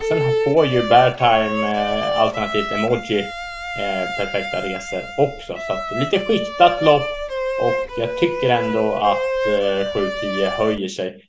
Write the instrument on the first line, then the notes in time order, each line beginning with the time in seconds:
violin
0.00 A4
0.56 D5
1.18 C#5
1.73 D5
2.33 E5
2.90 F5
5.55 E5
6.12 D5
7.28 C5
7.88 B4
9.02 C5
9.60 D5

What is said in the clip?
Sen får ju Beartime eh, alternativt emoji eh, perfekta resor också. Så att lite skiktat lopp och jag tycker ändå att eh, 7-10 höjer sig.